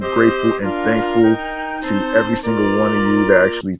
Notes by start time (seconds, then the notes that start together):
0.00 C4 G4 C5 D#5
0.60 D4 F4 A#4 F5
1.21 D#4 G5
1.81 C4 C5 A5
2.41 A#3 F4 D5 A#5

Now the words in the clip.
grateful and thankful to every single one of you that actually